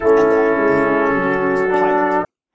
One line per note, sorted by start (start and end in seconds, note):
0.00 0.56 A3
0.00 1.69 C#4
0.00 1.13 E4
0.00 2.25 A4
0.56 1.13 G#3
1.13 2.25 F#3
1.13 2.25 F#4
1.69 2.25 D4